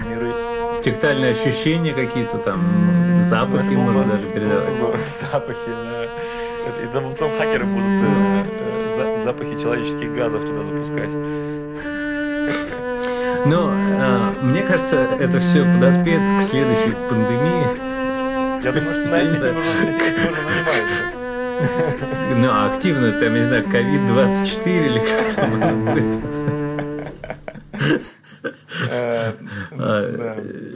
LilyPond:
\new Staff \with { instrumentName = "cello" } { \time 4/4 \tempo 4 = 71 ais4 a4 ais4 f4 | g4 a4 ais2~ | ais8 a8 g4 a4 d4~ | d2 d'4 b4 |
g4 c'4 f4 g8 a8 | b4 c'4 d'4 e'4 | f'4 b4 c'4 d'4 | g4 a4 a,4 d4 | }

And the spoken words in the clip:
миры. Тектальные ощущения какие-то там, запахи, ну, можно даже передавать. Было запахи, да. И там потом хакеры будут ну. э, э, запахи человеческих газов туда запускать. Но э, мне кажется, это все подоспеет к следующей пандемии. Я думаю, что на этим уже, этим уже занимаются. Ну, а активно, там, я не знаю, COVID-24 или как там она будет. Э,